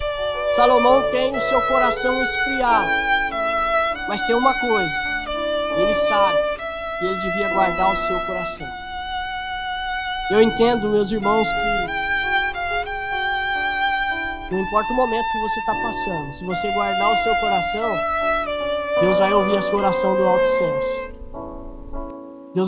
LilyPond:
\new Staff \with { instrumentName = "violin" } { \time 4/4 \tempo 4 = 91 d''2 e''4 fis''4 | g''4 e''4 fis''2 | d''2 e''2~ | e''4 fis''2.~ |
fis''4 f''4 g''4 f''8 g''8~ | g''2 a''2~ | a''4 f''2 e''4 | d''2 c''2 | }